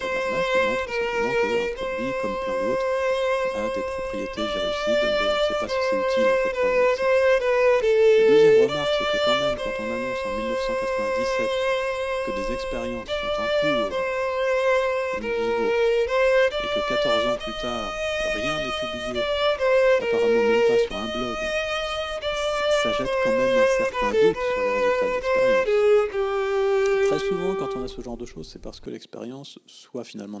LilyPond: \new Staff \with { instrumentName = "violin" } { \time 4/4 \tempo 4 = 69 c''4 ais'4 c''2~ | c''4 d''4. c''4 b'8 | c''8 b'8 a'4 d''4 c''4~ | c''2. d''4 |
c''4. ais'4 c''8 d''4 | dis''2 d''8 c''8 ais'4 | dis''4. d''4 c''4 b'16 a'16 | b'4 c''8 gis'8 g'2 | }